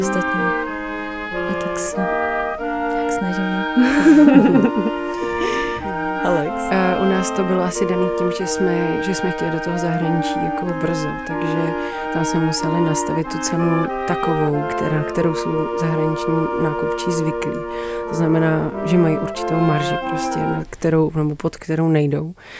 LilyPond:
<<
  \new Staff \with { instrumentName = "flute" } { \time 4/4 \tempo 4 = 93 c''2 d''4 dis''4 | f''4 g''4. gis''8 ais''4~ | ais''4 g''4 f''4 dis''4 | d''4 g''2 f''8 g''8~ |
g''8 gis''2 g''8 gis''8 ais''8~ | ais''8 gis''4 g''4 f''8 dis''8 d''8~ | d''1~ | d''4 e''4 f''4 g''4 | }
  \new Staff \with { instrumentName = "oboe" } { \time 4/4 g'4 gis'2 g'4 | ais'1 | d''4 ais'4 c''2 | ais'1~ |
ais'8 c''4 ais'2~ ais'8~ | ais'8 c''8 d''8 dis''4 c''4 ais'8~ | ais'1~ | ais'2 c''4. ais'8 | }
  \new Staff \with { instrumentName = "clarinet" } { \time 4/4 dis'2 f'4 ais4 | d'4 dis'2 f'4~ | f'4 dis'8 d'8 c'2 | f'4 dis'2.~ |
dis'4. f'4 dis'4 f'8~ | f'8 dis'8 f'8 g'4 f'4.~ | f'1~ | f'4 g'4 f'4 e'4 | }
  \new Staff \with { instrumentName = "bassoon" } { \time 4/4 c'8 ais8 gis4 f4 dis4 | ais4 dis'2 d'4 | ais4 dis'4 a2 | ais4 dis4 dis'4. d'8~ |
d'8 c'4 d'4 dis'4 d'8~ | d'8 c'4. ais8 a4 ais8~ | ais1 | a4 g4 a8 f8 c'4 | }
>>